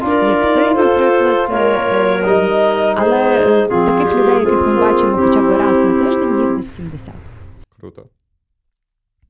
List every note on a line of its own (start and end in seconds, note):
0.00 0.40 D4
0.00 2.20 F4
0.00 0.74 D5
0.06 0.75 A#4
0.40 0.76 D#4
0.74 1.49 F4
0.74 1.48 A4
0.74 1.47 C5
1.49 2.23 A#3
1.49 2.96 A#4
1.49 2.22 C#5
2.22 2.98 G3
2.22 3.69 D#4
2.22 2.96 D#5
2.96 3.71 G#3
2.96 3.70 G#4
2.96 3.68 C5
3.68 4.05 F3
3.68 4.03 C4
3.68 4.42 F4
3.68 5.14 G#4
4.03 4.41 G3
4.03 4.40 G4
4.42 4.75 G#3
4.42 6.62 C4
4.42 5.15 F4
4.75 5.12 A#3
5.14 6.63 C4
5.14 6.64 E4
5.14 6.60 G4